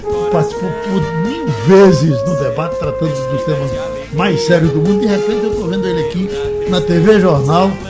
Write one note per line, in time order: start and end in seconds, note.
0.03 0.50 G#4
0.50 1.79 A#4
1.79 2.04 C5
2.07 2.55 C#5
2.55 4.08 C5
4.12 4.61 A#4
4.61 5.63 G#4
5.63 6.14 A#4
6.16 7.69 G#4